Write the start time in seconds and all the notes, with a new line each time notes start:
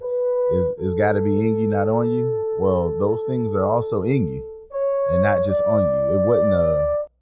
0.00 B4
0.78 A4
4.70 C#5
5.49 D5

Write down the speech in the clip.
is is got to be in you, not on you. Well, those things are also in you, and not just on you. It wasn't a